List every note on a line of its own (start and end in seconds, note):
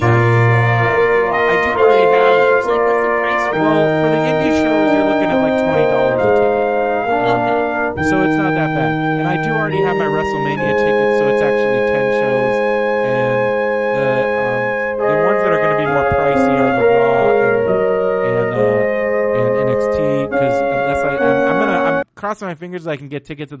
0.00 0.88 A#2
0.00 3.53 F4
0.00 1.73 A#4
0.00 1.32 D5
0.93 1.75 A#3
1.32 1.76 D#5
1.75 2.63 A3
1.75 2.63 C5
1.75 2.65 F5
2.63 3.52 A#3
2.63 5.28 A#4
2.63 3.52 D5
3.52 4.40 D#3
3.52 7.07 D#4
3.52 6.17 G5
4.41 4.85 D#4
4.85 5.29 D4
5.30 5.72 C4
5.30 7.05 C5
5.72 6.17 A#3
6.17 7.05 G#3
6.17 7.94 F5
7.05 7.93 A#3
7.05 7.94 D4
7.05 10.57 A#4
7.94 9.72 D#3
7.94 14.98 D#4
7.94 9.69 G5
9.69 10.60 G3
9.69 10.56 A#5
10.56 15.86 C5
10.56 14.97 G#5
10.62 15.87 G#3
14.98 16.74 G#4
14.98 15.85 D#5
15.85 16.31 C#4
15.85 18.53 C#5
15.85 17.62 F5
16.32 16.76 C4
16.76 17.19 A#3
16.76 18.54 A#4
17.19 17.63 G#3
17.66 18.54 F#3
17.66 20.31 D#5
18.53 20.30 G#3
18.53 21.17 G#4
18.53 20.30 C5
20.30 21.18 C#4
20.30 22.03 C#5
20.30 21.17 F5
21.17 22.03 A#3
21.17 22.03 C#4
21.17 22.03 F#5